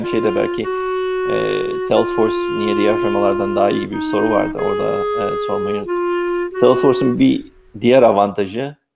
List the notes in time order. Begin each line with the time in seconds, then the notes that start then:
0.00 F4
0.61 F#4
1.92 F4
3.89 D#4
4.54 G#4
5.85 F4
6.50 F#4